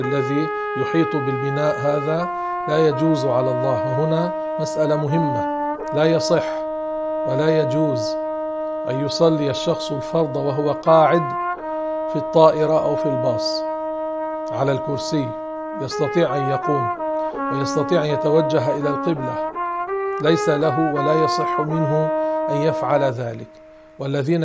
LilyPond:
\new Staff \with { instrumentName = "trombone" } { \time 4/4 \tempo 4 = 83 gis'2. f'4 | dis'2. d'4 | dis'1~ | dis'2. f'4 |
dis'1~ | dis'2 gis'8 fis'8 f'8 dis'8 | cis'4 dis'4 cis'8 dis'8 f'8 g'8 | gis'8 fis'8 f'4 dis'2 | }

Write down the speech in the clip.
الذي يحيط بالبناء هذا لا يجوز على الله. وهنا مسألة مهمة. لا يصح ولا يجوز أن يصلي الشخص الفرض وهو قاعد في الطائرة أو في الباص على الكرسي. يستطيع أن يقوم ويستطيع أن يتوجه إلى القبلة. ليس له ولا يصح منه أن يفعل ذلك. والذين